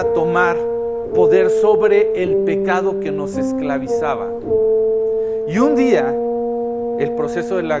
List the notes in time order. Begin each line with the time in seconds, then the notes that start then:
0.00 A#3
1.10 A3
2.24 G3
3.33 C4
3.86 A#3
4.45 A3
5.55 A#3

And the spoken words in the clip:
a tomar poder sobre el pecado que nos esclavizaba. Y un día el proceso de la